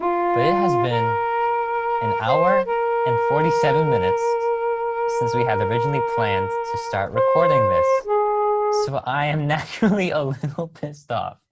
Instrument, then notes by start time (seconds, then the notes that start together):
saxophone
0.00 F4
0.89 A#4
2.25 C5
2.65 A#4
7.14 C5
8.04 G#4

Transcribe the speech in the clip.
But it has been an hour and 47 minutes since we had originally planned to start recording this. So I am naturally a little pissed off.